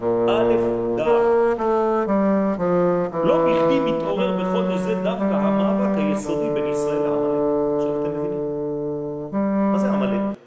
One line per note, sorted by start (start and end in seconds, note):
0.00 1.03 A#2
1.04 1.56 A#3
1.57 2.06 A3
2.06 2.57 G3
2.57 3.09 F3
3.10 4.14 E3
4.15 5.17 F#3
5.17 6.21 G3
6.22 9.31 D3
9.31 10.34 G3